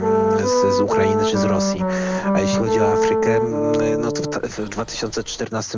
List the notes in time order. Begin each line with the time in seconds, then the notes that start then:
0.00 A3
0.41 B3
0.87 A3
1.32 G3
1.78 F#3
2.22 G3
2.64 A3
3.49 D3